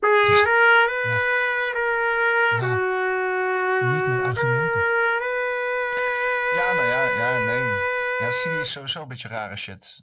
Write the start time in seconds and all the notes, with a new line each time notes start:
0.02 G#4
0.45 A#4
0.87 B4
1.74 A#4
2.62 F#4
4.36 A#4
5.20 B4